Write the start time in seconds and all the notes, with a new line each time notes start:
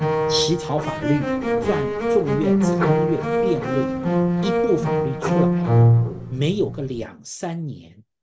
0.00 D#3
0.83 D#4
1.02 D4
1.21 C4
1.42 A#3
1.64 G#3
2.00 A#3
2.26 G#3
2.42 G3
2.61 F3
2.84 D#3
3.22 A#3
3.64 C4
4.03 F3
4.43 A#3
4.83 D#3
5.27 F3
5.65 A#2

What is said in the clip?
起草法律，转众院、参院辩论。一部法律出来，没有个两三年，